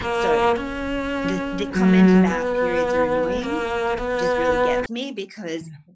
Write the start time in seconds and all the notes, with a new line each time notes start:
0.00 A#3
0.56 C#4
1.74 F#3
2.28 B3
3.42 A#3
3.98 B3